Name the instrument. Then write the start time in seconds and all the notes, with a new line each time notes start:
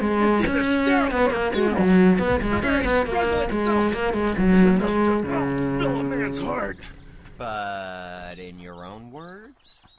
cello
0.00 G#3
0.46 C#4
1.10 B3
1.30 A#3
1.54 G#3
1.77 F#3
2.18 B3
2.41 G#3
2.62 C#4
2.84 B3
3.05 A#3
3.51 G#3
3.93 A#3
4.13 G#3
4.38 F#3
4.79 G#3
5.23 C#3